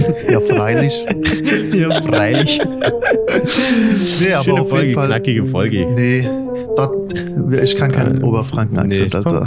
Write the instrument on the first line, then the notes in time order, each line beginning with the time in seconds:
tuba
0.00 A#3
0.23 G#3
0.66 A#3
1.11 D#3
1.98 D#4
2.45 D4
2.63 C4
2.87 A#3
3.08 A3
3.32 B3
3.55 C4
3.99 F3
4.45 G3
5.34 C3
5.76 B3
6.23 C4
6.45 B3
6.67 A3
6.87 G3
7.09 F3
7.55 G3
8.00 C3